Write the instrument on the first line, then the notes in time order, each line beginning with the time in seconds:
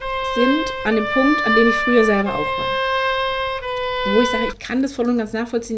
oboe
0.00 C5
0.90 D5
2.25 C5
3.61 B4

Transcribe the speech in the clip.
sind an dem Punkt, an dem ich früher selber auch war wo ich sage, ich kann das voll und ganz nachvollziehen.